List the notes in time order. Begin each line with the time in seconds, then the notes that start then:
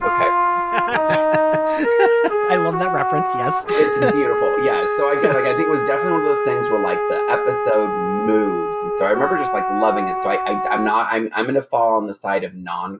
0.00 F4
0.94 D#4
1.82 A#4
2.29 G#4
2.72 F#4
3.66 G#4
9.13 F#4